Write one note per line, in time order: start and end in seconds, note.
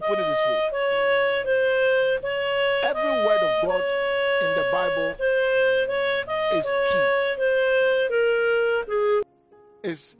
0.00 0.71 D#5
0.71 1.44 C#5
1.44 2.19 C5
2.22 2.93 C#5
2.93 3.67 D#5
3.67 5.15 C#5
5.19 5.88 C5
5.88 6.25 C#5
6.26 6.63 D#5
6.64 7.37 C#5
7.37 8.09 C5
8.09 8.84 A#4
8.87 9.23 G#4